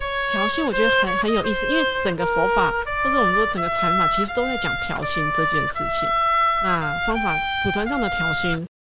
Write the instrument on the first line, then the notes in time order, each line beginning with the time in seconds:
oboe
0.00 C#5
0.72 C5
1.06 C#5
1.27 D#5
1.43 C5
2.18 A#4
2.85 D5
3.56 E5
4.27 F5
5.02 D5
5.74 E5
6.80 F5
7.14 G5
7.85 F5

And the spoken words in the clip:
调心，我觉得很很有意思，因为整个佛法或者我们说整个禅法，其实都在讲调心这件事情。那方法普团上的调心，